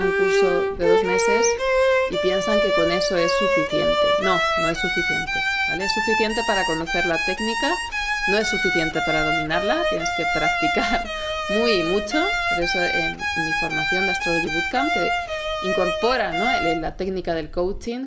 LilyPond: \new Staff \with { instrumentName = "violin" } { \time 4/4 \tempo 4 = 114 g'4. a'8 ais'4 c''4 | d''2 cis''4 d''4 | e''4 fis''4 g''4 a''4 | ais''4 g''8 gis''8 ais''4 gis''4 |
fis''4 f''4 dis''4 f''4~ | f''4 dis''2 f''4 | g''4 gis''4 g''4 gis''8 g''8 | f''4 dis''2 f''4 | }